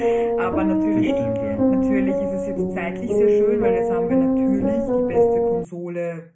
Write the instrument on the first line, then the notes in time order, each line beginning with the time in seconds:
tuba
0.00 A#3
0.52 D#4
1.06 C#4
1.58 C4
2.06 C#4
2.56 F#3
3.08 G#3
3.61 A#3
4.09 C4
4.62 C#4
4.86 B3
5.12 A#3